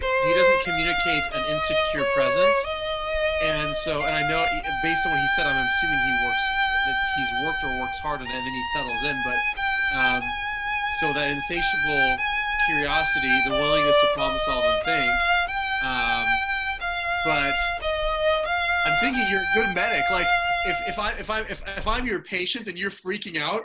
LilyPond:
\new Staff \with { instrumentName = "violin" } { \time 4/4 \tempo 4 = 91 c''4 f''4 dis''4 cis''4 | dis''2 f''4 g''4~ | g''1~ | g''8 ais''4 gis''4 g''4 gis''8~ |
gis''4. g''4 gis''4 g''8~ | g''8 d''4 dis''4 f''4 g''8~ | g''4. f''4. dis''4 | f''4 g''4 f''2 | }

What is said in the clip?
he doesn't communicate an insecure presence, and so and I know based on what he said, I'm assuming he works. It's, he's worked or works hard and, and then he settles in. But um, so that insatiable curiosity, the willingness to problem solve and think, um, but I'm thinking you're a good medic. Like if if I if I if, if I'm your patient and you're freaking out,